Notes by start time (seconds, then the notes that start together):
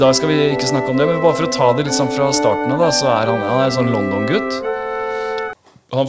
0.00 C4 E4 G4 E5
0.47 B3 D4
0.91 A3 C4 C5
1.40 B3 B4
1.83 C4 D4 A4 F#5
2.31 D4
2.76 B3 D5 G5
3.22 G3 G4 B4
3.68 C4 C5 E5
4.60 A3 A4 F#5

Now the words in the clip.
dag skal vi ikke snakke om det. Men bare for å ta det litt sånn fra starten av, da, så er han, han er en sånn London-gutt. Han